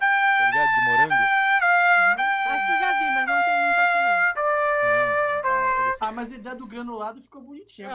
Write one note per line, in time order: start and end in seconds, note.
0.00 0.52 G5
0.52 1.06 A5
1.09 1.60 G5
1.60 2.15 F5
2.17 3.26 G5
3.26 4.35 F5
4.35 5.43 D5
5.43 5.98 C5